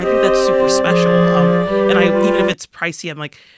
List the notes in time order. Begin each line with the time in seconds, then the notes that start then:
0.00 C4 G4 C5 D#5
0.42 D5
0.84 F3 G#4
1.66 G3 G4 B4
2.11 F4